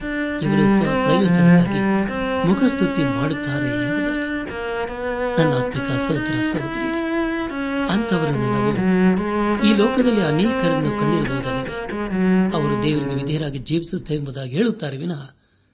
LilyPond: \new Staff \with { instrumentName = "cello" } { \time 4/4 \tempo 4 = 144 d'4 g4 c'4 f4 | g4 c'4 cis'2 | d'2~ d'8. ais4 b16~ | b4.~ b16 cis'4 dis'4 e'16~ |
e'2 cis'4 ais4 | gis4 fis4 gis4 cis'8 c'8 | ais4 c'4 gis4 cis'8 c'8 | ais8 gis8 fis4 gis4 cis4 | }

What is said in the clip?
ಇವರು ಸ್ವಪ್ರಯೋಜನಕ್ಕಾಗಿ ಮುಖಸ್ತುತಿ ಮಾಡುತ್ತಾರೆ ಎಂಬುದಾಗಿ. ನನ್ನ ಆತ್ಮಿಕ ಸಹೋದರ ಸಹೋದರಿಯರೇ, ಅಂಥವರನ್ನು ನಾವು ಈ ಲೋಕದಲ್ಲಿ ಅನೇಕರನ್ನು ಕಂಡಿರಬಹುದಲ್ಲವೇ? ಅವರು ದೇವರಿಗೆ ವಿಧೇಯರಾಗಿ ಜೀವಿಸುತ್ತೆ ಎಂಬುದಾಗಿ ಹೇಳುತ್ತಾರೆ ವಿನಃ,